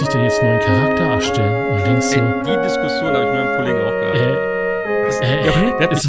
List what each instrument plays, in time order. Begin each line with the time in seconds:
0.00 tuba C#4, trombone D#4, horn G#4, trumpet D#5
0.66 tuba C4
1.23 trombone C#4, tuba C#4, trumpet F5
1.85 tuba C4
2.44 tuba A#3, horn C#5, trumpet F#5
3.04 tuba G#3, trumpet F5
3.64 tuba F#3, trombone A#4, trumpet D#5
4.84 tuba G#3, trombone G#4, horn C5
5.44 trombone F#4